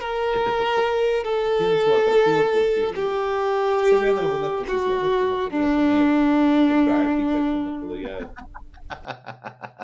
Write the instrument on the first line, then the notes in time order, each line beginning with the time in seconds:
violin
0.00 A#4
1.24 A4
2.95 G4
4.67 F#4
5.50 D4